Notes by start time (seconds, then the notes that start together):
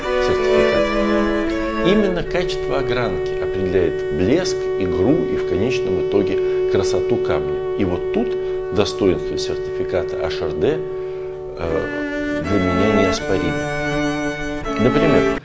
0.00 B3 F#4 B4 D5
0.37 A3
0.73 G#3 E4
1.49 A3 A4 C#5
2.20 D3 F#4 D5
11.71 D4
12.43 A3 C#4 E5
13.17 D3 D4 F#5
14.63 A3 C#4 E5
14.99 G4